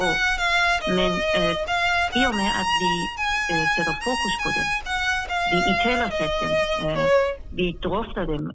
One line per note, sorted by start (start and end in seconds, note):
0.00 0.38 F#5
0.38 0.80 F5
0.80 1.65 D#5
1.67 2.09 F5
2.11 2.32 F#5
2.32 3.16 A#5
3.16 4.01 G#5
4.01 4.38 A#5
4.38 4.81 G#5
4.85 5.27 F#5
5.28 6.10 F5
6.10 6.94 D#5
6.94 7.37 C#5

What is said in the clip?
år. Men øh, i og med, at vi øh, sætter fokus på dem, vi i dem, øh, vi drøfter dem